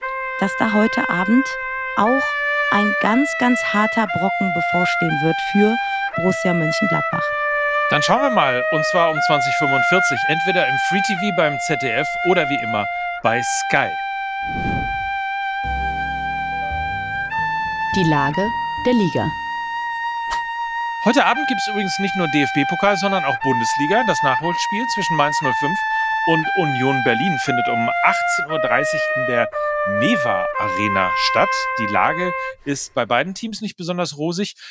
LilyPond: \new Staff \with { instrumentName = "trumpet" } { \time 4/4 \tempo 4 = 59 c''2 d''4 e''4 | f''4 g''4 e''4 d''4 | dis''4 f''4 g''4 f''4~ | f''4 g''2.~ |
g''4 a''4 ais''2~ | ais''4 g''2 a''4 | ais''4 a''4 g''4 f''4 | dis''4 d''4 c''2 | }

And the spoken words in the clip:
dass da heute Abend auch ein ganz, ganz harter Brocken bevorstehen wird für Borussia Mönchengladbach. Dann schauen wir mal, und zwar um 2045, entweder im Free TV beim ZDF oder wie immer bei Sky. Die Lage der Liga. Heute Abend gibt es übrigens nicht nur DFB-Pokal, sondern auch Bundesliga. Das Nachholspiel zwischen Mainz 05 und Union Berlin findet um 18.30 Uhr in der Mewa Arena statt. Die Lage ist bei beiden Teams nicht besonders rosig.